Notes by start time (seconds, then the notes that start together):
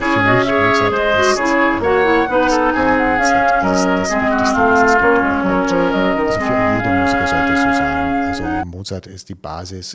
0.00 C#4 E4 G#4 C#5
0.24 F#4 D#5
0.44 G#4 C#5 E5
0.90 G#3 C5 D#5
1.14 F#4
1.35 C#3 E4 G#4 C#5
1.79 A#3 F#4 C#5 F#5
2.03 E4
2.28 B3 D#4 B4
2.51 A4
2.72 C4 G#4 G#5
2.97 F#5
3.18 C#4 F5
3.62 F#3 A#4 D#5
4.07 G#3 C4 G#4
4.30 F#4
4.52 A3 F4 F5
4.98 A#3 C#4 C#5
5.22 G#3
5.42 F#3
5.48 A#4
5.68 F3
5.91 F#3 D#5
6.15 D#3
6.37 G#3 C4 G#4
6.79 C#3 C#4 F5
8.38 D#4 F#5